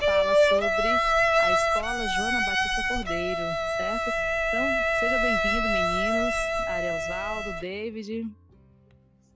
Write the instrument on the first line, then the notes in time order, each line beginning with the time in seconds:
violin
0.00 D5
0.61 E5
1.82 F#5
3.05 E5